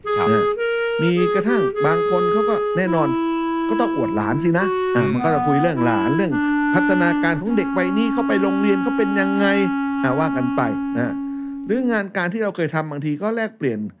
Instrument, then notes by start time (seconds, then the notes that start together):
clarinet
0.03 G#4
0.56 A#4
1.15 G#4
1.45 G4
1.72 G#4
2.83 E4
4.56 F#4
5.15 B3
5.73 E4
6.28 D4
7.45 C#4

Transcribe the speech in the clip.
ครับนะมีกระทั่งบางคนเขาก็แน่นอนก็ต้องอวดหลานสินะอะอืมมันก็จะคุยเรื่องหลานเรื่องพัฒนาการของเด็กวัยนี้เขาไปโรงเรียนเขาเป็นยังไงอะว่ากันไปนะฮะหรืองานการที่เราเคยทำบางทีก็แลกเปลี่ยน